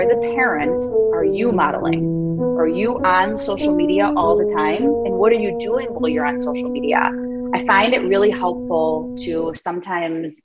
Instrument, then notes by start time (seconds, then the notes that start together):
tuba
0.00 A#3
0.63 B3
0.91 A3
1.19 G3
1.51 F#3
1.81 E3
2.38 B3
2.98 C#4
3.60 D4
4.21 G#3
4.80 A#3
5.98 B3